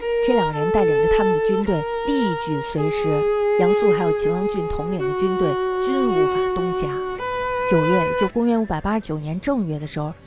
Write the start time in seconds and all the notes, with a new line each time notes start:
0.00 A#4
0.53 A4
1.65 A#4
2.76 G#4
4.98 F#4
7.19 B4